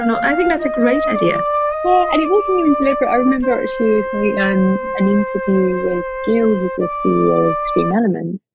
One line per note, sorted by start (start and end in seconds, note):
0.00 0.57 F5
0.58 1.14 D#5
1.14 1.70 D5
1.70 2.24 D#5
2.24 3.37 D5
3.42 6.79 C5
6.79 7.92 D5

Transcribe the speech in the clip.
or not. I think that's a great idea. Yeah, and it wasn't even deliberate. I remember actually with my, um, an interview with Gil, who's the CEO of Stream Elements,